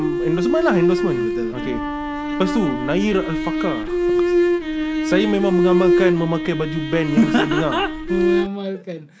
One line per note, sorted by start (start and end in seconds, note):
0.00 1.54 F4
1.54 3.07 D4
3.07 3.84 D#4
3.87 4.61 F4
4.61 5.38 D#4
5.39 6.15 F4
6.15 8.07 D#4
8.07 8.46 F4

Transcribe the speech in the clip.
endorsement lah, endorsement. Betul, betul. Okay. Lepas tu, Nair Al-Fakar. saya memang mengamalkan memakai baju band yang saya dengar. Mengamalkan.